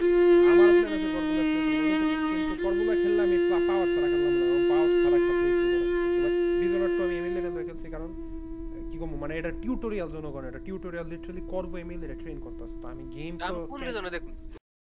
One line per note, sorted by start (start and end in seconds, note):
0.00 0.86 F4
0.86 2.57 D#4
2.58 7.68 F4
7.68 14.54 E4